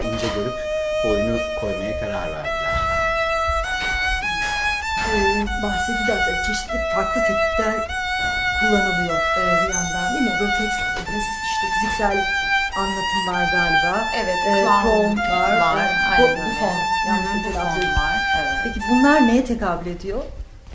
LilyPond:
\new Staff \with { instrumentName = "violin" } { \time 4/4 \tempo 4 = 99 dis''1 | e''2 fis''4 gis''4 | a''4 fis''2 e''4~ | e''4 fis''2 e''4 |
fis''2~ fis''16 a''4.~ a''16 | g''4 ais''4 g''4 a''4~ | a''4 f''4 g''4 a''4~ | a''4 g''2 a''4 | }